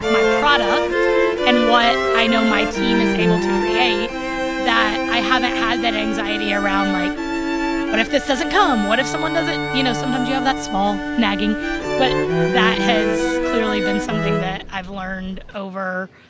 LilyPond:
<<
  \new Staff \with { instrumentName = "violin" } { \time 4/4 \tempo 4 = 132 f''4 d''4 c''4 d''4 | e''4 f''4 g''4 a''4~ | a''4 g''2.~ | g''4.~ g''16 fis''2 a''16~ |
a''4~ a''16 g''8 fis''2~ fis''16~ | fis''1~ | fis''4. g''8 a''4 g''4~ | g''4 fis''8 e''8 fis''4 e''4 | }
  \new Staff \with { instrumentName = "violin" } { \time 4/4 d''8 c''8 ais'4 a'4 b'4 | c''2 ais'4 a'8 ais'8 | c''1~ | c''8. a'2.~ a'16~ |
a'1~ | a'1~ | a'2 d''8 c''8 b'4~ | b'1 | }
  \new Staff \with { instrumentName = "viola" } { \time 4/4 a'4 f'2. | g'4 c'8 d'8 e'4 f'4~ | f'4 e'2.~ | e'2~ e'8. d'4 e'16~ |
e'4.~ e'16 d'2~ d'16~ | d'1~ | d'4. e'8 fis'2 | e'2 dis'4 gis'4 | }
  \new Staff \with { instrumentName = "cello" } { \time 4/4 a4 ais4 f'8 e'8 d'4 | c'8 ais8 a4 g4 f8 g8 | a8 ais8 c'2.~ | c'8. cis'4 d'2 cis'16~ |
cis'4.~ cis'16 d'2 d16~ | d1 | d'2 d4 e8 fis8 | g8 a8 b2 e4 | }
>>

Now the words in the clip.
my product and what I know my team is able to create that I haven't had that anxiety around like what if this doesn't come? What if someone doesn't, you know, sometimes you have that small nagging, but that has clearly been something that I've learned over